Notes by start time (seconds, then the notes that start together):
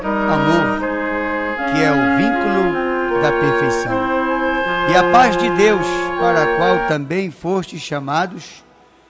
0.00 G3 D#4 A#4 D#5
0.77 G#3 G#4 C5
1.56 C#4 F5
2.32 F4
2.71 C4 G5
3.08 A#3 C#5
3.85 C4 E4 C5
4.26 G#5
4.64 F3 F4
5.78 C#5
6.16 A#3 G5
6.58 A#4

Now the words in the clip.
amor, que é o vínculo da perfeição. E a paz de Deus, para a qual também fostes chamados